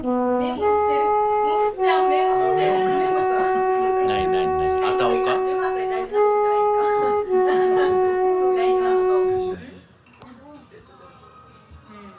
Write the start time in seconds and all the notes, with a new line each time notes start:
0.00 B3
0.57 G#4
1.73 F#4
6.09 G#4
7.24 F#4